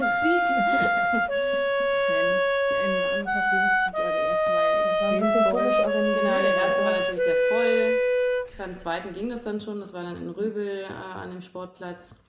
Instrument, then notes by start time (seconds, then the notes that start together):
clarinet
0.00 F5
1.28 C#5
3.25 F#5
3.92 D#5
5.20 E5
5.53 D#5
5.85 C#5
7.16 B4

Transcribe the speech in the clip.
zieht. Nein, die ein oder andere Verpflegungspunkt, aber der erste war ja extrem das war ein bisschen voll. komisch organisiert. Genau, der erste war natürlich sehr voll. Beim zweiten ging das dann schon, das war dann in Röbel äh, an dem Sportplatz.